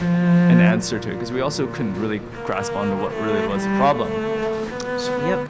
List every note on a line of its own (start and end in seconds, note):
0.00 0.76 F3
0.76 2.32 A#2
2.34 3.11 A#3
3.11 3.50 A3
3.53 3.88 G3
3.88 4.66 A3
4.70 5.47 B3